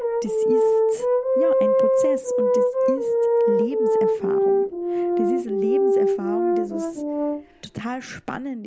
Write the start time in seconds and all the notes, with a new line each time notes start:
0.00 A#4
0.25 A4
0.98 B4
1.22 C5
2.23 B4
2.73 C5
2.97 A#4
3.69 A4
4.19 G4
4.71 F4
5.46 G4
6.19 F4
6.69 E4
6.95 D4